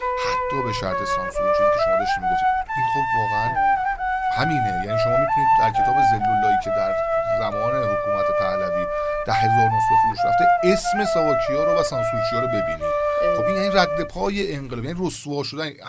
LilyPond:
\new Staff \with { instrumentName = "flute" } { \time 4/4 \tempo 4 = 136 b'2 cis''4 d''4 | e''8 fis''16 g''16 fis''4 a''2 | g''8 fis''16 g''16 fis''2 e''4 | a''4 g''4 fis''4 e''4~ |
e''4 d''2.~ | d''4 g''4 a''4 f''4 | e''8 f''16 g''16 e''4 d''4 e''4~ | e''4 d''2. | }